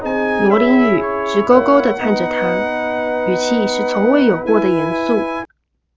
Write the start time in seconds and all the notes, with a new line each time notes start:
0.00 C4 D#4 G#4 G#5
0.46 C#4 E5
0.52 E4
1.01 C#5
1.48 A#3 C#5 F#5
1.98 B3 D#4 B4
4.44 E4 G#5